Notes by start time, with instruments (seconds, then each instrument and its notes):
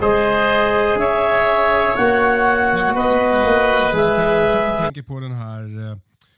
0.00 tuba G#3, trombone G#4, oboe C5, clarinet D#5
0.95 tuba C#4, oboe C#5, clarinet E5
1.96 tuba A#3, trombone F#4, clarinet F#5
2.94 tuba B3, oboe B4, clarinet D#5
3.44 tuba A#3
3.92 tuba G#3, trombone G#4, clarinet E5